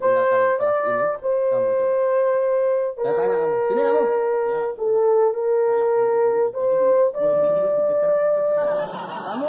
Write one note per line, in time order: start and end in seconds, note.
0.01 0.59 C5
0.59 1.18 D5
1.22 2.97 C5
2.97 4.76 A#4
4.78 5.34 A4
5.34 6.52 A#4
6.53 7.13 C5
7.13 8.90 D5